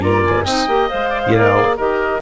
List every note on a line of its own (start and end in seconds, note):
0.00 0.45 A#3
0.00 0.44 F4
0.00 0.44 D5
0.00 0.23 A#5
0.25 0.45 G#5
0.44 0.67 C4
0.44 0.67 D#4
0.44 1.09 D#5
0.44 0.88 G5
0.67 0.89 A#3
0.67 0.88 G4
0.88 1.37 G#3
0.88 1.32 C5
0.88 1.76 F5
1.09 1.20 D5
1.23 1.34 C5
1.34 1.79 A#3
1.34 1.54 A#4
1.34 1.76 D5
1.54 1.76 G#4
1.76 2.20 D#3
1.76 2.20 G4
1.76 2.20 A#4
1.76 2.20 D#5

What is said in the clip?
universe. You know,